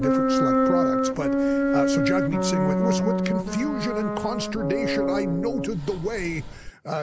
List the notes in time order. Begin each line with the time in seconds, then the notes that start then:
0.00 C4
1.17 C#4
2.31 F#3
3.44 G#3
4.54 C#3